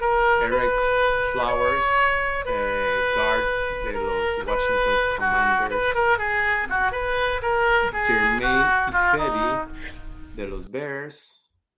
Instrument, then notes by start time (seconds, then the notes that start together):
oboe
0.00 A#4
0.50 B4
1.46 C#5
2.45 B4
3.93 A#4
4.46 B4
5.19 F#4
5.70 B4
5.94 A#4
6.18 G#4
6.69 F#4
6.91 B4
7.42 A#4
7.92 G#4
8.41 F#4
8.92 F4
9.17 D#4